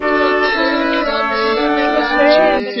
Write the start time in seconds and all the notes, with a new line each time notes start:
0.00 D4 F#4 A4 D5
0.53 C#4 E4 E5
0.78 B4
1.05 A3 A4 C#5
1.55 D4 D5 F#5
2.07 B3 D4 G5
2.36 E4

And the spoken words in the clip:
Quédate, quédate en Quédate en enganche.